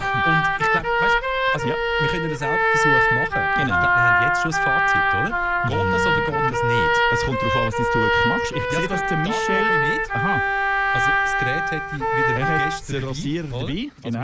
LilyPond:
\new Staff \with { instrumentName = "oboe" } { \time 4/4 \tempo 4 = 150 g'4. a'8 ais'4 c''4 | ais'2 a'2~ | a'16 g'4 f'2 g'8.~ | g'4~ g'16 f'4 ais'4. a'16~ |
a'16 ais'2 c''4 ais'8.~ | ais'4~ ais'16 b'4 g'4 a'8.~ | a'4~ a'16 g'2~ g'8.~ | g'2 a'4 g'4 | }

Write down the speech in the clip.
Und ich glaube, weißt also Ja. wir können einen Selbstversuch machen. Genau. ich glaube, wir haben jetzt schon ein Fazit, oder? Geht das oder geht das nicht? Es kommt darauf an, was du wirklich machst. Ich Ja, sehe, das dass der das Michel... ich nicht. Aha. Also das Gerät hätte ich wieder Er wie gestern dabei, Also genau.